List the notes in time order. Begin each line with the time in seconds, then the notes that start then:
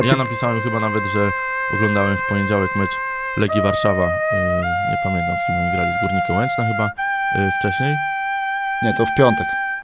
0.00 C5
3.47 D#5
4.62 F5
6.97 G5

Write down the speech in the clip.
ty, Ja napisałem chyba nawet, że oglądałem w poniedziałek mecz Legii Warszawa, y, nie pamiętam z kim oni grali, z Górnikiem Łęczna chyba y, wcześniej. Nie, to w piątek.